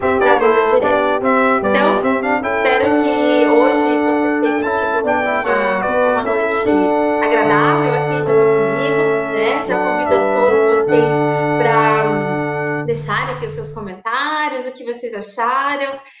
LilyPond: <<
  \new Staff \with { instrumentName = "trumpet" } { \time 4/4 \tempo 4 = 149 e''8 d''8 c''4 d''4 e''4 | d''4 e''8 f''8 g''4 fis''4~ | fis''2. g''8 a''8~ | a''8 g''4 fis''4 d''4 e''8~ |
e''8 fis''2.~ fis''8~ | fis''8 e''2.~ e''8 | fis''4 e''2 fis''4~ | fis''1 | }
  \new Staff \with { instrumentName = "horn" } { \time 4/4 g'4 a'4 g'2~ | g'2 a'2~ | a'1~ | a'8 d''4 cis''4 b'4 a'8~ |
a'1~ | a'1~ | a'4 b'4 a'2~ | a'1 | }
  \new Staff \with { instrumentName = "trombone" } { \time 4/4 c'8 d'8 e'4 d'4 c'4 | g4 c'8 d'8 e'4 d'4~ | d'2.~ d'8 e'8~ | e'8 d'8 e'8 fis'2 e'8~ |
e'8 d'2.~ d'8~ | d'8 cis'2.~ cis'8 | d'2 cis'4 d'4~ | d'1 | }
  \new Staff \with { instrumentName = "tuba" } { \time 4/4 c'8 b8 a4 b4 c'4 | b4 c'4 cis'4 d'4~ | d'2.~ d'8 cis'8~ | cis'8 b4 ais4 b4 cis'8~ |
cis'8 d'2 d4.~ | d8 a2.~ a8 | fis4 g4 a4 d4~ | d1 | }
>>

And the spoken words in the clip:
para a venda direta. Então, espero que hoje vocês tenham tido uma, uma noite agradável aqui junto comigo, né? Já convido a todos vocês para deixarem aqui os seus comentários, o que vocês acharam.